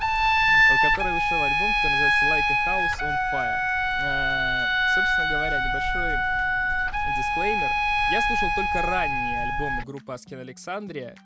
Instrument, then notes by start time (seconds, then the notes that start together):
oboe
0.00 A5
0.99 G#5
2.98 F#5
6.92 G#5